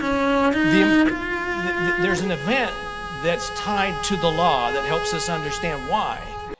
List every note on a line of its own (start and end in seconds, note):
0.00 0.53 C#4
0.53 1.07 D#4
1.09 2.18 F4
2.18 6.54 G#4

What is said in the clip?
the, the, there's an event that's tied to the law that helps us understand why